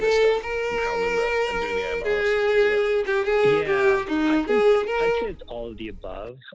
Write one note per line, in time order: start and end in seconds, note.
0.00 0.41 A4
0.42 2.03 A#4
2.03 3.05 G#4
3.06 3.25 G4
3.25 3.65 G#4
3.66 4.07 G4
4.08 4.47 D#4
4.47 4.86 G#4
4.86 5.27 A#4